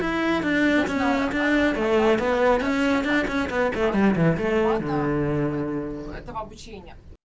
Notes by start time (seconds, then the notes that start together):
0.00 E4
0.42 D4
0.87 C#4
1.32 D4
1.75 A3
2.18 B3
2.60 C#4
3.04 D4
3.27 C#4
3.50 B3
3.74 A3
3.93 G3
4.15 E3
4.37 A3
4.80 D3